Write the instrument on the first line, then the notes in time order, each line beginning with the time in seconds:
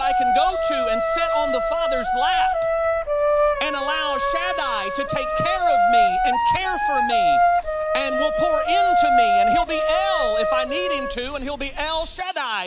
flute
0.00 F#5
0.51 E5
2.03 F#5
2.53 E5
3.06 D5
3.55 C#5
5.07 D#5
5.59 F5
6.08 F#5
6.32 A#5
6.63 G#5
7.10 F5
7.63 D#5
8.64 F5
9.67 D#5
10.67 C#5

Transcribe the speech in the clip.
I can go to and sit on the Father's lap and allow Shaddai to take care of me and care for me and will pour into me and he'll be El if I need him to and he'll be El Shaddai